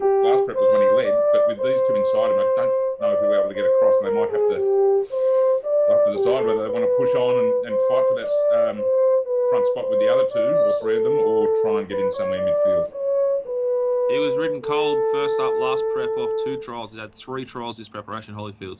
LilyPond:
\new Staff \with { instrumentName = "horn" } { \time 4/4 \tempo 4 = 115 g'4 c''4 d''4 c''4~ | c''4.~ c''16 d''4 c''4 ais'16~ | ais'16 gis'8 g'4 c''4 d''4 g'16~ | g'16 a'8 b'2 c''4 d''16~ |
d''8. c''4 b'4 c''4 d''16~ | d''8. a'2 b'8 cis''8 d''16~ | d''8. cis''4 b'2~ b'16 | a'1 | }